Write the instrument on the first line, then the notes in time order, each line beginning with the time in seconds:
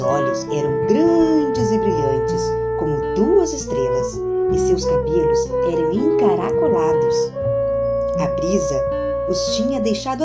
horn
0.00 C#5
0.47 A4
3.66 B4
4.12 F#4
4.81 B4
5.02 A#4
5.49 B4
5.72 A#4
5.98 G#4
6.39 A#4
7.33 C#5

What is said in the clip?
olhos eram grandes e brilhantes, como duas estrelas, e seus cabelos eram encaracolados. A brisa os tinha deixado